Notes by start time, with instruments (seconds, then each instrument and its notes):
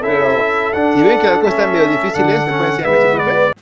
0.00 tuba C#4, trombone E4, horn A4, trumpet E5
0.73 tuba D4, trombone D4, trumpet F#5
1.44 tuba A3, trombone C#4, trumpet E5
2.14 tuba D3, trombone D4, trumpet F#5
2.49 trombone C#4
2.81 tuba G#3, trombone B3, horn B4, trumpet E5
3.18 trumpet D5